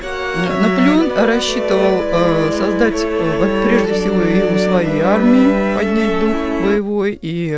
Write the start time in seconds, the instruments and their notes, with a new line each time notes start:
0.00 cello A#3, viola F#4, violin C#5 F#5
0.49 cello F#3, violin E5
0.97 cello B3, violin B4 D5
1.46 cello A3
1.94 cello G#3, viola E4
2.91 cello A3, violin A4 C#5
3.41 cello G3
3.87 cello F#3, viola D4, violin D5
4.83 cello G3, violin B4 E5
5.80 cello A3, viola C#4, violin A4
6.32 violin E4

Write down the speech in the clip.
Наполеон рассчитывал э, создать э, прежде всего и у своей армии поднять дух боевой, и